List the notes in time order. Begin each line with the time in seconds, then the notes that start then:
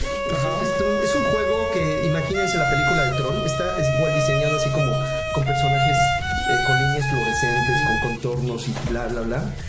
0.03 C#5
2.33 F5
3.11 D#5
5.46 F5
6.21 F#5
7.00 G#5